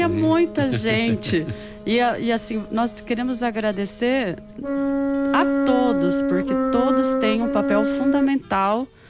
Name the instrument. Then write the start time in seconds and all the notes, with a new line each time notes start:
bassoon
0.00 G#3
4.61 C#4
6.45 C4
7.39 C#4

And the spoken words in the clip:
é né? muita gente. E, e assim, nós queremos agradecer a todos, porque todos têm um papel fundamental